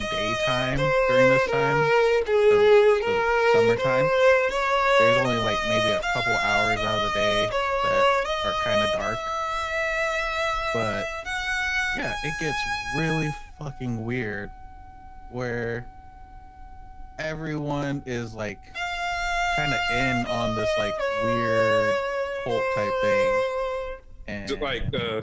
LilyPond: \new Staff \with { instrumentName = "violin" } { \time 4/4 \tempo 4 = 80 dis''4 c''4 ais'4 gis'4 | ais'4 c''4 cis''4 dis''4 | f''4 dis''4 cis''4 dis''4 | e''2. fis''4 |
gis''2 fis''2~ | fis''1~ | fis''4 f''2 dis''4 | cis''2 c''2 | }